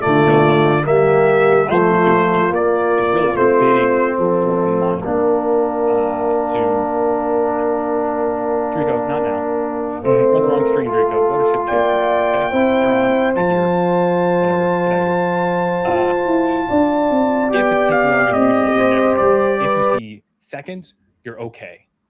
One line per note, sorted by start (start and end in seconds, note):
0.00 0.87 D3
0.00 0.82 A3
0.00 0.84 F4
0.00 0.84 D5
0.82 1.69 G3
0.82 1.66 A#3
0.82 1.67 G4
0.82 1.69 E5
1.67 2.50 F3
1.67 2.52 A3
1.67 4.17 F4
1.67 2.53 C5
2.50 3.33 A#3
2.50 3.34 A#3
2.50 3.36 D5
3.34 4.18 A3
3.34 5.01 C4
3.34 4.18 C5
4.17 5.01 F3
4.17 5.01 A4
4.17 11.66 F5
5.01 10.02 A#3
5.01 10.03 D4
5.01 10.01 A#4
10.02 11.69 A3
10.02 10.85 C4
10.02 10.42 C5
10.42 10.84 A#4
10.85 12.51 F4
10.85 11.68 A4
11.66 12.52 A#3
11.66 12.50 D5
11.66 13.33 G5
12.50 13.35 C4
12.50 13.35 E4
12.50 16.67 C5
13.35 15.85 F3
13.35 17.49 F4
13.35 17.52 A5
15.86 16.25 F4
16.25 16.67 E4
16.68 17.10 D4
16.68 18.76 D5
17.10 17.52 C4
17.49 18.34 B3
17.49 19.99 G4
17.49 17.91 G5
17.91 18.32 F5
18.32 19.18 C4
18.32 19.16 D#5
18.76 19.60 C5
19.16 19.99 G3
19.16 19.99 D5
19.61 19.99 B4